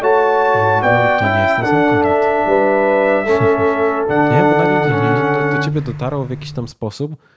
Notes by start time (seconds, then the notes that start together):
0.00 A3 F#4 C#5 A5
0.82 B3 D5 G5
1.21 C#4 E4 E5
1.62 D4 A4 F#5
2.03 E5
2.46 G3 B4
3.25 A3 C#4 A4
4.07 D3 D4 F#5
4.90 C#4